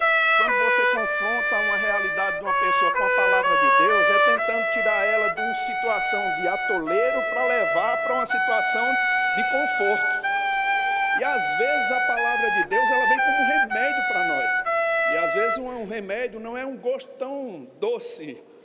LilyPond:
\new Staff \with { instrumentName = "trumpet" } { \time 4/4 \tempo 4 = 123 e''4 b'4 d''2~ | d''4 cis''4 b'4 cis''4 | d''4 e''2 fis''4~ | fis''2 e''2~ |
e''4 fis''2.~ | fis''4 g''2 fis''4~ | fis''4 gis''4 a''4 g''4 | fis''2 e''2 | }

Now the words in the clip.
Quando você confronta uma realidade de uma pessoa com a palavra de Deus, é tentando tirar ela de uma situação de atoleiro para levar para uma situação de conforto. E às vezes a palavra de Deus ela vem como um remédio para nós. E às vezes um, remédio não é um gosto tão doce,